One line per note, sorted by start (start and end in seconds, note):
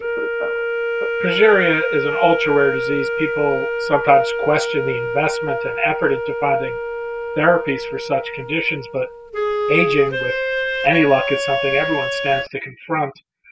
0.00 9.33 A#4
9.33 10.11 G#4
10.11 10.89 C5
10.91 12.47 C#5